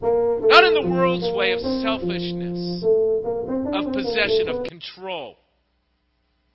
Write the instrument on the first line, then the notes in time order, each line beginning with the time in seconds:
tuba
0.02 A#3
0.41 A3
0.82 F3
1.21 A#3
1.63 C4
2.01 F3
2.82 A3
3.24 A#3
3.47 C4
3.65 D4
3.85 C4
4.04 A#3
4.26 A3
4.46 B3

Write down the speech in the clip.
Not in the world's way of selfishness, of possession, of control.